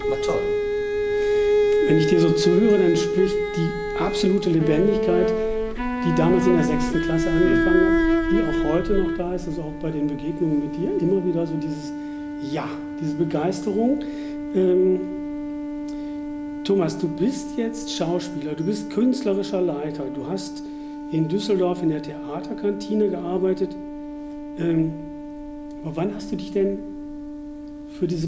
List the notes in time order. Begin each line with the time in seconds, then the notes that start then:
0.00 G#4
4.59 A3
5.77 B3
6.92 E4
9.24 D4